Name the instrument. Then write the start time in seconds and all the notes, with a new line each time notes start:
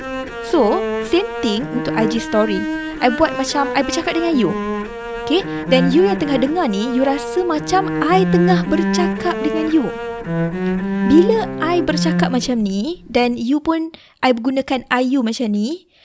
cello
0.00 C4
0.28 A#3
0.54 A3
1.06 A#3
1.61 D#3
2.15 D#4
2.97 D4
3.22 C4
3.51 B3
3.80 C4
4.04 A#3
4.32 G#3
4.85 A#3
5.43 D#3
5.66 F3
5.94 G3
6.19 D#3
6.48 A#3
7.58 D#3
8.09 F3
8.65 G3
9.16 A3
9.71 A#3
10.25 E3
10.52 F#3
10.80 G3
11.34 C3
11.87 F3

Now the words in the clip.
So, same thing untuk IG story. I buat macam I bercakap dengan you. Okay. Dan you yang tengah dengar ni, you rasa macam I tengah bercakap dengan you. Bila I bercakap macam ni, dan you pun, I gunakan I you macam ni,